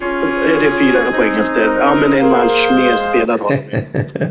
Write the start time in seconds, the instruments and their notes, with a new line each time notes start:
0.00 bassoon C#4, clarinet F4, oboe G#4, flute C#5
1.10 bassoon C4, clarinet D#4, flute D#5
1.63 oboe A#4
2.16 bassoon A#3, clarinet G#4, oboe C5, flute F5
2.72 bassoon G#3